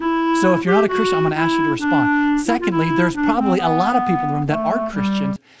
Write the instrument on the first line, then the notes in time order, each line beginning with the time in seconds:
clarinet
0.00 E4
0.65 G4
0.87 F#4
1.34 E4
1.78 D4
2.45 E4
2.59 F4
2.70 E4
3.13 D4
3.36 C4
3.56 B3
4.48 A3
4.92 G3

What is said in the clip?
So if you're not a Christian, I'm going to ask you to respond. Secondly, there's probably a lot of people in the room that are Christians,